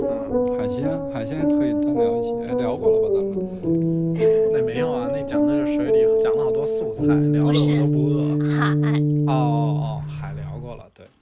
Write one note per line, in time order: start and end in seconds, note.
0.00 0.28 C#4
0.30 0.81 B3
0.81 1.38 C#4
1.39 1.94 D4
1.94 2.49 A#3
2.49 2.77 B3
2.81 3.07 A3
3.07 3.34 G3
3.34 3.62 F#3
3.63 4.18 E3
4.18 4.74 A3
4.75 5.02 B3
5.02 5.30 C#4
5.31 5.85 D4
5.85 6.97 A3
6.98 9.79 D3